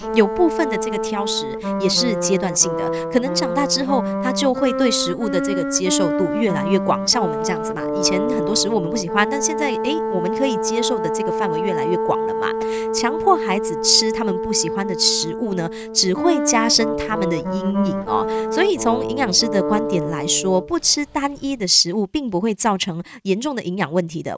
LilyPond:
\new Staff \with { instrumentName = "bassoon" } { \time 4/4 \tempo 4 = 93 a2~ a8 g8 f4 | e4 f4 g4 c'4 | cis'4 d'4 g4 a4 | d2 a2~ |
a1~ | a1~ | a4 d'4 d8 e8 fis8 g8 | a4 a,4 d2 | }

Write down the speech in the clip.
有部分的这个挑食也是阶段性的，可能长大之后他就会对食物的这个接受度越来越广。像我们这样子嘛，以前很多食物我们不喜欢，但现在诶，我们可以接受的这个范围越来越广了嘛。强迫孩子吃他们不喜欢的食物呢，只会加深他们的阴影哦。所以从从营养师的观点来说，不吃单一的食物，并不会造成严重的营养问题的。